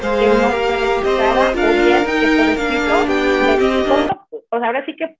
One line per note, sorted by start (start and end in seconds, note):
0.00 0.50 G#3
0.00 0.50 G#4
0.00 0.50 C5
0.00 1.03 F5
0.50 1.01 A#3
0.50 1.53 G4
0.50 1.01 A#4
1.03 1.54 C4
1.03 1.54 C5
1.03 1.54 D#5
1.53 2.05 D4
1.53 2.04 F4
1.53 2.82 A#4
1.53 2.07 F5
2.05 2.55 D#4
2.05 2.57 D#4
2.05 2.56 G5
2.55 3.07 A#3
2.55 3.58 D4
2.55 3.08 F5
2.85 3.06 G#4
3.06 3.58 B3
3.06 4.09 G4
3.06 3.59 G5
3.58 3.83 C4
3.58 3.84 C4
3.58 4.09 D#5
3.84 4.09 A#3
3.84 4.09 D4